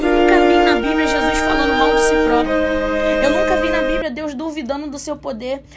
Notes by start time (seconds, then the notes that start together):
0.00 D4 F4 A#4 F5
0.81 D#4 G5
1.62 D#3
2.44 G#3 C5 D#5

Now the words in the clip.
nunca vi na Bíblia Jesus falando mal de si próprio. Eu nunca vi na Bíblia Deus duvidando do seu poder.